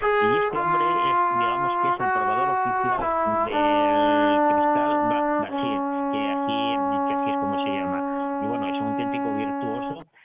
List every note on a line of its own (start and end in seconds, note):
0.01 0.51 G#4
0.54 1.99 F4
1.99 2.99 F#4
3.00 3.50 E4
3.51 5.47 D4
5.47 9.97 C#4